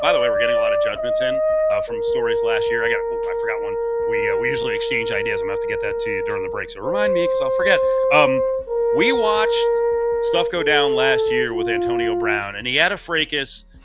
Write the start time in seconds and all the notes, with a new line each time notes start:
0.00 D5
0.95 D#5
1.87 A#4
6.83 C5
8.66 A#4
10.56 A4
11.49 F4